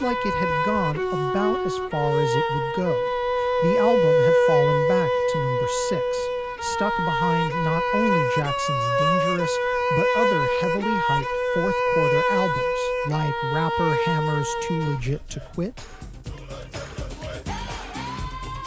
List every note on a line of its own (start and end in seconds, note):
0.00 0.94 B4
0.96 1.90 F#4
1.90 2.83 A#4
2.83 6.57 B4
6.57 7.50 A#4
7.50 8.44 B4
8.45 9.38 C#5
9.38 10.79 B4
10.81 11.22 A#4
11.22 13.10 B4
13.11 14.99 A#4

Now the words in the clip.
like it had gone about as far as it would go. The album had fallen back to number six, stuck behind not only Jackson's Dangerous, but other heavily hyped fourth quarter albums like rapper Hammer's Too Legit to Quit.